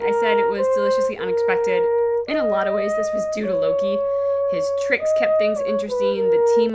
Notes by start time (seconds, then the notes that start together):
0.00 A#4
0.56 C5
1.18 A#4
2.27 D#5
3.42 C#5
4.99 D#5
5.56 C#5
5.88 B4
6.15 A#4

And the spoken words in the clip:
I said it was deliciously unexpected. In a lot of ways, this was due to Loki. His tricks kept things interesting. The team